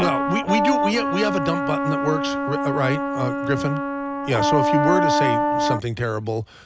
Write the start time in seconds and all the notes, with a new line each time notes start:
0.00 C#4
0.46 D4
0.93 C#4
4.36 D4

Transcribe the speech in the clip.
well, we, we do we we have a dump button that works, uh, right, uh, Griffin? Yeah. So if you were to say something terrible,